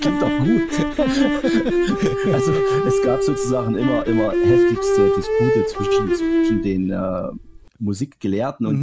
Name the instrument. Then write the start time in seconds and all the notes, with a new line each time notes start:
viola
0.00 D4
0.45 E4
0.70 D4
0.98 C4
1.18 D4
1.43 E4
1.68 F4
1.89 G4
3.79 D4
4.05 E4
4.31 F4
4.74 G4
5.23 A4
5.74 G4
6.08 F4
6.18 E4